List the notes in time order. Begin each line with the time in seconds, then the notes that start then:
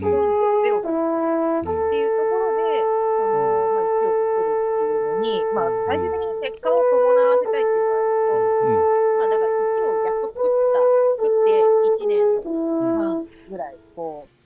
0.02 G#4
0.84 E4
1.65 A4
6.63 B4
7.45 A4
10.35 B4
11.18 A4
12.00 G#4
12.45 E4